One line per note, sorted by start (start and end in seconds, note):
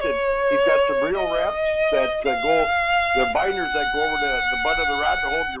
0.00 1.11 C#5
1.15 2.24 D#5
2.24 3.35 F5
3.35 5.57 F#5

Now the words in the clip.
and he's got some real reps that, that go they're binders that go over the the butt of the rod to hold your